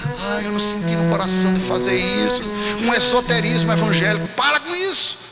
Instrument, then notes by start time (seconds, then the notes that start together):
cello
0.00 B3
0.20 A#3
0.41 G#3
0.81 E3
1.22 F#3
1.61 B2
2.00 B3
2.42 G#3
2.85 B3
3.26 E3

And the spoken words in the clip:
ah, eu não senti no coração de fazer isso, um esoterismo evangélico, para com isso.